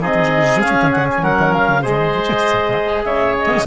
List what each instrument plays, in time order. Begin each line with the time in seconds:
0.00 bassoon C4, trombone D#4, oboe G#4, clarinet D#5
0.60 trombone C#4, bassoon C#4, clarinet F5
0.91 clarinet F#5
1.09 clarinet G#5
1.22 bassoon F#3, oboe A#4, clarinet F#5
1.53 clarinet F5
1.81 bassoon G#3, trombone G#4, oboe C5, clarinet D#5
3.04 bassoon C#3, oboe C#5, clarinet E5
3.38 clarinet D#5